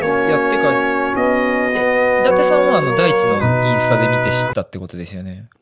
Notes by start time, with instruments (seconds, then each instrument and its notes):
0.00 tuba A#3, trombone C#4, horn F#4, trumpet C#5
1.15 tuba B3, trumpet D#5
1.72 trombone B3
2.27 tuba F#3, trumpet C#5
2.87 trombone A#3
3.39 tuba B2, trombone D#4, trumpet B4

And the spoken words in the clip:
いや、てか、え、伊達さんはあの、大地のインスタで見て知ったってことですよね。